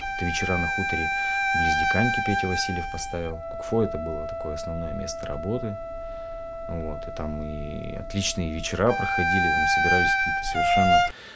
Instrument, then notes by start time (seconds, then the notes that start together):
violin
0.00 G5
3.30 E5
8.88 G5
10.54 F5